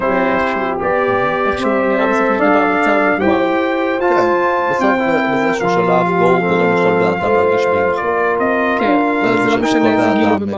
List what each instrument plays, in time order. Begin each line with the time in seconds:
0.00 tuba C4, trombone E4, horn G4, trumpet C5
0.79 tuba B3, trombone G4, trumpet D5
1.57 tuba C4, horn C5, trumpet E5
1.98 trombone A4
2.38 tuba D4, horn D5, trumpet F5
3.19 tuba E4, trombone G4, horn C5, trumpet G5
3.98 tuba F4, trombone F4, trumpet A5
4.78 tuba C4, trumpet G5
4.98 trombone E4
5.20 horn A#4
5.59 tuba F3, trombone F4, trumpet F5
6.04 horn G4
6.39 trombone C4, horn A4
7.19 tuba A3, trombone F4, horn C5
7.96 tuba A#3, trumpet D5
8.03 horn A#4
8.39 tuba C4, trumpet D#5
8.79 tuba D4, trumpet F5
9.59 tuba D#4, trombone D#4, trumpet G5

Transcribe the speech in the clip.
ואיכשהו איכשהו נראה בסופו של דבר מוצר מוגמר. כן, בסוף באיזשהו שלב גור גורם לכל בן אדם להרגיש באי נוחות. כן, לא, זה לא משנה איזה גיל הוא ומה